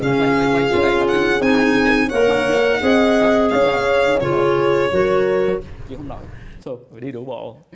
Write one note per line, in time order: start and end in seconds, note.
0.00 0.70 C#3
0.00 0.69 C#4
0.00 2.07 G#4
0.00 1.07 F5
0.69 1.39 C#4
0.69 1.39 F4
1.07 1.41 F#5
1.39 2.09 C4
1.39 2.10 D#4
1.39 2.09 G#5
2.07 2.81 A#3
2.07 2.80 A#4
2.07 2.77 C#5
2.07 3.48 F#5
2.80 3.51 C4
2.80 4.19 G#4
2.80 3.52 D#5
3.49 4.21 C#4
3.49 4.21 C#5
3.49 4.19 F5
4.19 4.91 C#3
4.19 4.90 F4
4.19 4.91 G#4
4.19 5.59 C#5
4.91 5.61 F#3
4.91 5.60 F#4
4.91 5.63 A#4